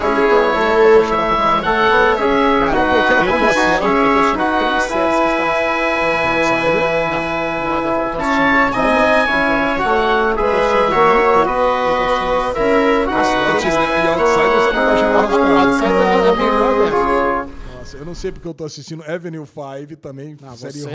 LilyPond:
<<
  \new Staff \with { instrumentName = "oboe" } { \time 4/4 \tempo 4 = 110 cis''2 e''4 fis''4 | e''4 fis''4 gis''4 e''4 | fis''4 gis''2.~ | gis''2. a''4 |
gis''2 fis''4 e''4~ | e''4 dis''2 e''4 | fis''4 gis''4 fis''2 | f''4 dis''2 cis''4 | }
  \new Staff \with { instrumentName = "viola" } { \time 4/4 gis'4 a'4 cis''2~ | cis''4 b'2 cis''4 | b'1~ | b'2. cis''4 |
dis''4 cis''2 b'4 | cis''4 b'2 ais'4 | b'2 cis''4 gis'4~ | gis'4 ais'4 gis'2 | }
  \new Staff \with { instrumentName = "trombone" } { \time 4/4 e'2. a'4 | gis'4 fis'4 e'8 fis'8 gis'4 | fis'4 e'2.~ | e'1 |
dis'4 e'4 fis'4 gis'4 | fis'2. e'4 | fis'4 e'2 dis'4 | cis'4. c'16 ais16 c'4 f'4 | }
  \new Staff \with { instrumentName = "bassoon" } { \time 4/4 cis'8 b8 a4. gis8 a8 b8 | cis'4 dis'4 e'8 dis'8 cis'4 | dis'4 e'2 e4~ | e2 e'4 cis'4 |
c'4 cis'4 a4 gis4 | ais4 b2 cis'4 | dis'4 e'4 ais4 c'4 | cis'4 fis4 gis4 cis4 | }
>>